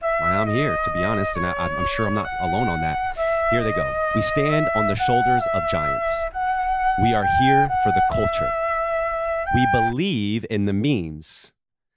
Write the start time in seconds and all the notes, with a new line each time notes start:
0.01 E5
0.45 D#5
1.34 C#5
2.23 F#5
3.16 E5
3.59 D#5
4.49 E5
4.97 F#5
5.40 E5
6.32 F#5
7.21 G5
7.67 F#5
8.10 E5
9.45 G5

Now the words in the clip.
why I'm here, to be honest. And I, I'm sure I'm not alone on that. Here they go. We stand on the shoulders of giants. We are here for the culture. We believe in the memes.